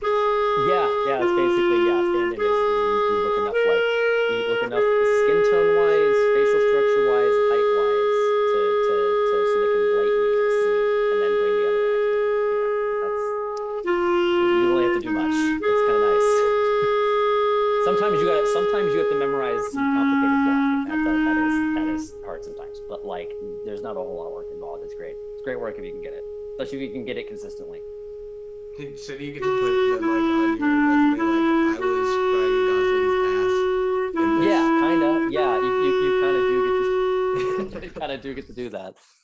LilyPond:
\new Staff \with { instrumentName = "clarinet" } { \time 4/4 \tempo 4 = 51 gis'4 f'4 gis'4 ais'4 | gis'1~ | gis'2.~ gis'8. f'16~ | f'8. dis'8 gis'2~ gis'8.~ |
gis'8. cis'4 dis'4 gis'4~ gis'16~ | gis'1~ | gis'4 fis'8 e'8 d'8 e'8 fis'4~ | fis'4 e'4 fis'2 | }